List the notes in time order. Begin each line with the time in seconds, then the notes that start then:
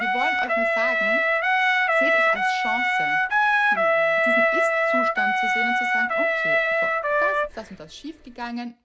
0.00 F#5
0.48 E5
1.42 F#5
1.88 E5
2.35 F#5
3.29 G#5
3.76 E5
5.15 F#5
6.09 E5
7.03 D5